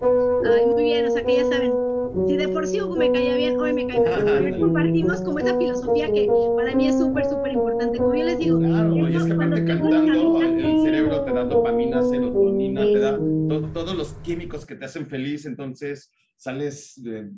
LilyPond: \new Staff \with { instrumentName = "tuba" } { \time 4/4 \tempo 4 = 141 b4 ais2 b4~ | b4 fis2 b4~ | b4~ b16 ais8 gis8 fis8 e4 fis16~ | fis8. b4 ais8 gis8 ais4 c'16~ |
c'8. cis'4 ais4 b4 e16~ | e2. dis'4 | e'4 dis'4 cis'8 b8 ais4 | b4 g4 gis4 dis4 | }